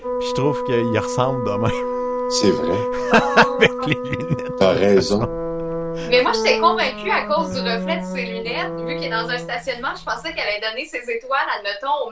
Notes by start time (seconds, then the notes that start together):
0.00 B3
5.15 E3
6.26 A3
6.79 G#3
7.35 F#3
8.42 E3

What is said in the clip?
Puis je trouve qu'il ressemble de même C'est vrai. avec les lunettes. T'as raison. Mais moi, j'étais convaincue à cause du reflet de ses lunettes. Vu qu'il est dans un stationnement, je pensais qu'elle allait donner ses étoiles, admettons, au